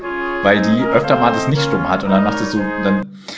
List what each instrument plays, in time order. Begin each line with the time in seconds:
0.00 bassoon C#3, clarinet F4, oboe G#4, flute C#5
0.49 bassoon C4, clarinet D#4, flute D#5
0.75 bassoon A#3, clarinet C#4, oboe A#4
1.02 bassoon A3, clarinet C4, oboe C5, flute F5
1.27 flute D#5
1.51 bassoon A#3, clarinet C#4, oboe F4, flute C#5
1.82 bassoon G#3
2.03 bassoon G3, clarinet D#4, oboe A#4, flute D#5
2.29 flute C#5
2.54 bassoon G#3, oboe G#4, flute C5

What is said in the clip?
weil die öfter mal das nicht stumm hat und dann macht es so, dann,